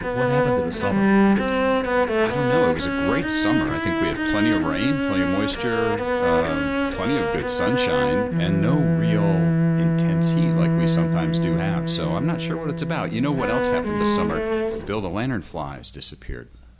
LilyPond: \new Staff \with { instrumentName = "cello" } { \time 4/4 \tempo 4 = 130 b4. a16 b16 g4 c'4 | b8 a8 b4 cis'4 dis'4 | e'4 dis'4 cis'2 | ais4 b4 cis'4 ais4 |
b2 e2~ | e1~ | e1~ | e4 b4 gis4 a4 | }